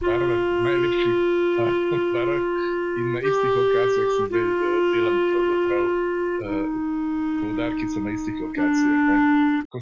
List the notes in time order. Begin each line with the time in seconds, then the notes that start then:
0.01 F4
3.21 G4
4.29 F4
6.43 D#4
8.55 D4